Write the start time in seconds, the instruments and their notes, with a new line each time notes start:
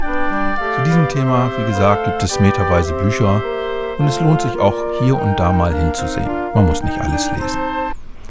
0.00 bassoon B3, clarinet D4, oboe D5, flute G5
0.28 bassoon G3
0.56 bassoon A3, clarinet G4, flute F5
0.88 bassoon B3
1.14 bassoon C4, oboe C5, flute E5
1.70 bassoon B3, clarinet A4, flute F5
1.85 bassoon A3
2.27 bassoon B3, clarinet G4, oboe D5, flute G5
2.83 bassoon C4, oboe C5, flute E5
3.42 bassoon A#3
3.97 bassoon A3, clarinet F4, flute F5
4.52 bassoon A#3, oboe A#4, flute D5
5.11 bassoon D#3, clarinet D#4, flute G5
5.66 bassoon A#3, clarinet D4, flute F5
5.95 bassoon C4, clarinet D#4
6.22 bassoon D4, clarinet F4
6.52 bassoon A#3, clarinet D4
6.80 bassoon D#4, clarinet D#4, flute G5
7.10 bassoon D4
7.37 bassoon C4, oboe C5, flute A5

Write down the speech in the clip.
Zu diesem Thema, wie gesagt, gibt es meterweise Bücher und es lohnt sich auch hier und da mal hinzusehen. Man muss nicht alles lesen.